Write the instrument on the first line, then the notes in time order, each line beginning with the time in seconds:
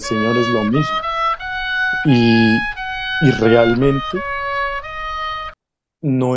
oboe
0.02 C#5
0.73 D#5
1.02 E5
1.39 F#5
2.07 G#5
2.76 F#5
3.41 F5
3.80 D#5
4.14 C#5
4.82 D#5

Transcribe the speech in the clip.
Señor es lo mismo. Y, y realmente no